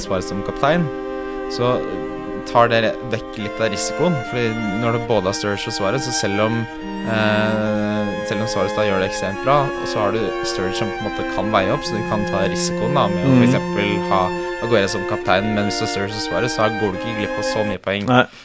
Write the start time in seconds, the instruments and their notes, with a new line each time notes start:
0.00 cello C4, viola D#4, violin G4 C5
3.37 cello A3, violin C5 F5
4.25 cello A#3, viola D4, violin A#4
5.09 cello D#4, viola D#4, violin G5
6.80 cello G3, violin A#5
7.62 cello G#3, violin C5 G#5
9.32 cello C#4, viola F4, violin C#5
9.74 cello C4
10.14 cello A#3, violin G5
10.98 cello C4, viola E4, violin C5
11.44 violin G#5
11.83 cello F3, viola F4
12.70 violin A5
14.38 cello F4
15.22 cello D4, violin A#4 F5
16.08 cello D#4, viola D#4, violin G5
16.91 cello C4, violin C5 G#5